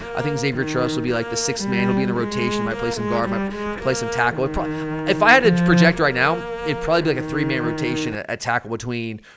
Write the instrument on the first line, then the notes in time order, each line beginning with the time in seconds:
cello
0.00 A#3
0.53 D#3
1.09 A#3
1.59 G3
2.18 G#3
2.71 A#3
2.96 G#3
3.25 G3
3.51 G#3
3.78 A#3
4.32 D#3
5.43 F3
5.92 A#3
7.03 D#3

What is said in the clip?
I think Xavier Truss will be like the sixth man. He'll be in a rotation. Might play some guard, might play some tackle. If I had to project right now, it'd probably be like a three man rotation at, at, tackle between